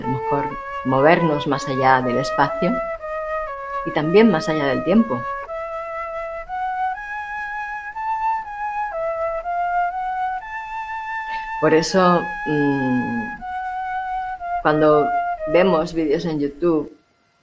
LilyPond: \new Staff \with { instrumentName = "flute" } { \time 4/4 \tempo 4 = 121 a'4 cis''4 b'4 cis''4 | dis''4 e''4 dis''4 cis''4 | dis''2 cis''4 e''4~ | e''4 fis''4 gis''2 |
a''4 gis''4 e''4 f''4 | fis''4 a''2. | gis''2. fis''4~ | fis''4 f''8 dis''8 f''4 dis''4 | }